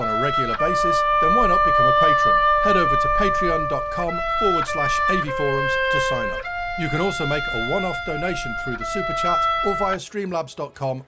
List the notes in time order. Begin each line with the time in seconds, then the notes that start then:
0.00 E5
0.58 D5
4.06 E5
4.66 D5
5.26 C5
6.43 F5
8.80 E5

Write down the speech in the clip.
on a regular basis, then why not become a patron? Head over to patreon.com forward slash AV Forums to sign up. You can also make a one off donation through the Super Chat or via streamlabs.com